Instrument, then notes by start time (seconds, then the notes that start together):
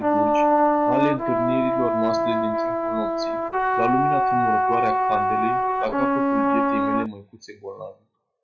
trombone
0.00 D4
1.18 E4
3.52 F#4
5.91 C#4